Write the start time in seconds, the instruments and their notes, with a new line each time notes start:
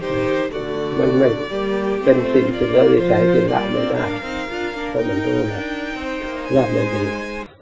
0.00 cello D#3, viola D#4, violin G4 C5
0.50 cello D3, viola A3, violin F#4 D5
1.49 cello G3, viola A#3, violin G4
1.98 cello A3, viola C4, violin C5
2.23 violin F4
2.49 cello A#3, violin D5
2.59 viola A#3
2.97 cello F3, viola F3, violin C5
3.47 cello G3, viola A#3, violin D5
3.72 cello A#3, viola C4
3.95 viola D4, violin A#4 F5
4.22 cello C4, viola D#4
4.49 cello D4, viola F4
4.73 cello A#3, viola D4
4.97 cello D#4, viola D#4, violin G5
5.48 cello D4
5.94 cello C4, violin C5
6.24 cello A#3
6.44 cello G#3, violin G#5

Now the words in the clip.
มันไม่เป็นสิ่งที่เราวิสัยที่ละไม่ได้เพราะมันรู้แหละว่าไม่ดี